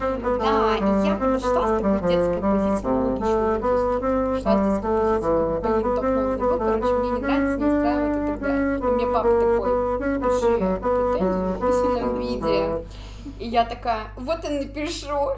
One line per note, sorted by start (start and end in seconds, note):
0.00 0.17 C4
0.23 0.38 B3
0.38 0.78 A3
0.79 1.18 G3
1.18 1.38 C4
1.41 1.61 B3
1.61 1.81 A3
1.82 2.00 G3
2.00 2.40 F3
2.41 2.81 G3
2.82 3.19 C3
3.19 3.59 A3
3.61 4.00 B3
4.00 4.40 C4
4.44 4.81 G3
4.81 5.20 A3
5.20 5.60 E3
5.62 5.81 A3
5.81 6.00 B3
6.00 6.39 C4
6.39 6.58 B3
6.58 6.78 A3
6.80 7.20 B3
7.20 7.59 C#4
7.59 8.39 D4
8.40 8.80 C#4
8.80 9.20 B3
9.21 9.61 A#3
9.62 9.99 B3
9.99 10.19 C#4
10.21 10.40 B3
10.40 10.59 A#3
10.59 10.79 F#3
10.81 11.19 B3
11.19 11.59 F#3
11.59 11.98 B3
11.98 12.38 B2
12.40 12.80 E3